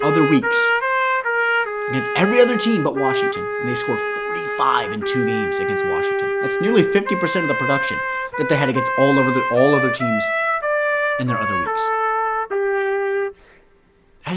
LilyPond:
\new Staff \with { instrumentName = "trumpet" } { \time 4/4 \tempo 4 = 144 gis'4 ais'4 c''4 ais'4 | gis'2. g'4 | gis'1 | g'1~ |
g'4 c''2. | b'4 c''2 d''4 | e''4. d''4. cis''4 | a'2 g'2 | }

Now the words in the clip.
other weeks against every other team but Washington, and they scored 45 in two games against Washington. That's nearly 50% of the production that they had against all other all other teams in their other weeks. That